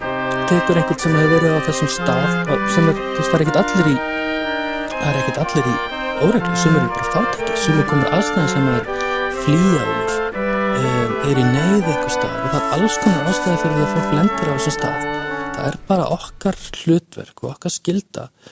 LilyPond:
<<
  \new Staff \with { instrumentName = "oboe" } { \time 4/4 \tempo 4 = 122 c''2 d''4 dis''4 | f''4 d''4 dis''4 f''4 | g''2 gis''4 g''4~ | g''4 f''4 d''4 g''4 |
f''2 g''4 e''4~ | e''8 f''8 e''2 fis''4 | g''8 fis''8 e''4 fis''2 | e''2 fis''2 | }
  \new Staff \with { instrumentName = "oboe" } { \time 4/4 g'2 d''4. c''8~ | c''4 b'4 c''4 ais'4~ | ais'2 c''4 d''4 | c''8 ais'8 a'4 ais'8 c''8 d''4~ |
d''4 c''4 d''4 c''4~ | c''4 d''4 cis''8 b'8 a'4 | b'4. a'4. b'4~ | b'4 a'2. | }
  \new Staff \with { instrumentName = "trombone" } { \time 4/4 dis'2 g'2 | gis'4 g'2 f'4 | dis'2. f'4 | dis'4 f'2 ais'4 |
a'2 g'2 | a'4 b'4 a'8 g'8 fis'8 e'8 | d'4 e'4 d'2~ | d'4 cis'4 d'4 cis'4 | }
  \new Staff \with { instrumentName = "cello" } { \time 4/4 c4 c'4 b4 c'4 | f4 g4 c'4 d'4 | dis'4 d'4 c'4 ais4 | c'4 f4 ais4 a8 g8 |
d'4 fis8 a8 b4 c'8 b8 | a4 g4 a4 d'8 cis'8 | b4 cis'4 d'8 cis'8 b8 a8 | g4 a4 d2 | }
>>